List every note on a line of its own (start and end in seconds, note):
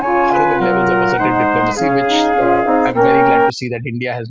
0.00 0.59 C#3
0.00 1.16 F4
0.00 0.31 C#5
0.00 0.57 G#5
0.32 0.61 B4
0.57 1.17 F#3
0.57 1.19 A#4
0.57 1.74 F#5
1.16 1.77 G#3
1.16 1.74 D#4
1.16 1.76 C5
1.75 2.34 C#3
1.75 2.06 C#4
1.75 2.92 G#4
1.75 2.92 F5
2.07 2.36 D#4
2.34 2.63 C#4
2.34 2.63 F4
2.63 2.94 C4
2.63 2.93 D#4
2.93 3.50 A#3
2.93 3.50 C#4
2.93 3.50 A#4
2.93 3.50 G5